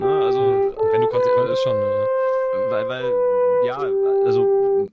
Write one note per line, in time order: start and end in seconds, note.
0.00 0.73 G4
0.76 1.11 A4
1.11 1.46 B4
1.46 2.96 C5
2.99 3.74 B4
3.77 4.88 G4